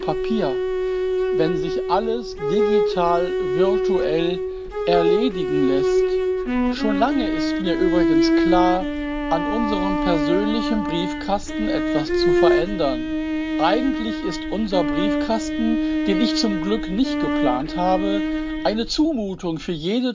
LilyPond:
\new Staff \with { instrumentName = "viola" } { \time 4/4 \tempo 4 = 102 fis'1 | gis'4 fis'2. | gis'4 fis'2 b8 cis'8 | dis'4 e'2 d'4~ |
d'2.~ d'8 dis'8~ | dis'8 f'4 dis'2~ dis'8~ | dis'4 d'4 dis'2~ | dis'4 d'4 dis'2 | }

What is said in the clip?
Papier? wenn sich alles digital virtuell erledigen lässt. Schon lange ist mir übrigens klar, an unserem persönlichen Briefkasten etwas zu verändern. Eigentlich ist unser Briefkasten, den ich zum Glück nicht geplant habe, eine Zumutung für jede